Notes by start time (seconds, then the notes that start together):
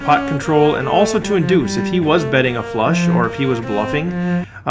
0.00 C#4
0.41 A#3
0.81 A3
1.23 G3
1.40 F3
1.61 G3
2.04 A3
2.47 A#3
2.85 F3
3.24 A#3
3.63 C4
4.07 F3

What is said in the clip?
pot control and also to induce. If he was betting a flush or if he was bluffing, uh,